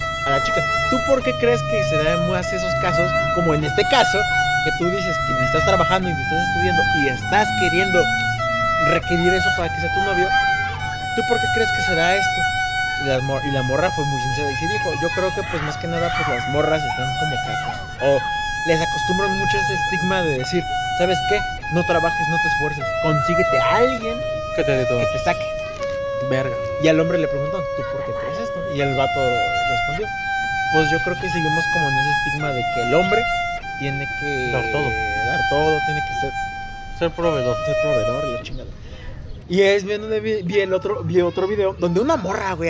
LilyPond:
\new Staff \with { instrumentName = "violin" } { \time 4/4 \tempo 4 = 50 e''4 dis''4 e''4 fis''4 | e''4 g''4 fis''4 e''8 fis''8 | g''4 fis''2 gis''4~ | gis''4 fis''2 gis''4~ |
gis''4 fis''4 gis''4 e''4 | dis''4. cis''2~ cis''8 | f''4 g''4 gis''4 f''4 | g''2. dis''4 | }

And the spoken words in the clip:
a la chica, ¿tú por qué crees que se dan más esos casos, como en este caso, que tú dices que ni estás trabajando, ni estás estudiando, y estás queriendo requerir eso para que sea tu novio? ¿Tú por qué crees que se da esto? Y, mor- y la morra fue muy sincera y sí dijo, yo creo que pues más que nada pues las morras están como cacos. O les acostumbran mucho ese estigma de decir, ¿sabes qué? No trabajes, no te esfuerces, consíguete a alguien ¿Qué te de todo? que te saque. Verga. Y al hombre le preguntan, ¿tú por qué crees esto? Y el vato respondió, pues yo creo que seguimos como en ese estigma de que el hombre tiene que Dar todo. dar todo, tiene que ser, Ser proveedor. ser proveedor y la chingada. Y es bien donde vi, vi el otro, vi otro video donde una morra, güey,